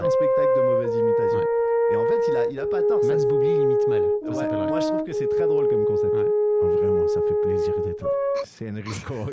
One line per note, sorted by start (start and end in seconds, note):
0.00 0.83 C5
0.83 2.52 A#4
2.56 4.21 G#4
4.21 5.06 D#4
5.09 8.01 G#4
8.01 8.43 C#5